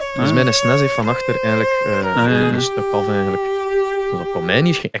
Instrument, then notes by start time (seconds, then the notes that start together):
violin
0.00 C#5
1.04 C5
2.02 A#4
2.27 G#4
2.55 G4